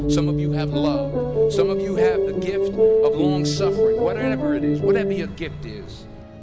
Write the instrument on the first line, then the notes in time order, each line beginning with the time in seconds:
tuba
0.00 D3
0.72 D4
0.91 C#4
1.13 B3
1.33 A3
1.52 G3
1.95 A3
2.13 G3
2.35 F#3
2.52 G3
2.76 A3
3.15 D3
3.58 G3
3.76 A3
3.97 A#3
4.19 C4
4.39 D4
4.58 D3
4.81 G3